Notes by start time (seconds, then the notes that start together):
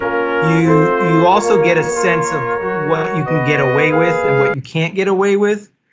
0.00 A#3 C#4 F4 A#4
0.62 A3 C4 C5
1.31 A#3 C#5
1.95 F4 A#4
2.60 F#3 F#4
3.25 B3 B4 D#5
3.89 A#3 G#4 F5
4.22 G#3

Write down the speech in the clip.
you you also get a sense of what you can get away with and what you can't get away with.